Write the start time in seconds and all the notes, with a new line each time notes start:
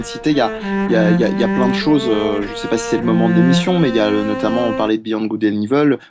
0.00 A#3
0.33 A3
0.61 G3
0.90 F3
1.23 G3
1.80 A3
2.44 A#3
3.03 F3
3.65 C4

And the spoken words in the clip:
de citer, il y a il y a, il y, a, il y a plein de choses. euh, je sais pas si c'est le moment de l'émission, mais il y a euh, notamment on parlait de Beyond Good and Evil.